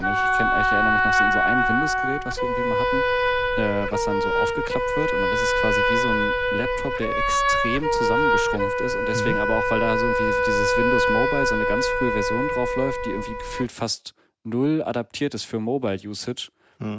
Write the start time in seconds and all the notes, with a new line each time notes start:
0.00 F#4
2.37 B4
3.92 A#4
4.69 B4
7.00 C#5
7.81 A#4
8.57 B4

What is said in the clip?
Ne? Ich, kenn, ich erinnere mich noch so an so ein Windows-Gerät, was wir irgendwie mal hatten, äh, was dann so aufgeklappt wird und dann ist es quasi wie so ein Laptop, der extrem zusammengeschrumpft ist und deswegen mhm. aber auch, weil da so irgendwie dieses Windows Mobile so eine ganz frühe Version drauf läuft, die irgendwie gefühlt fast null adaptiert ist für Mobile Usage, mhm.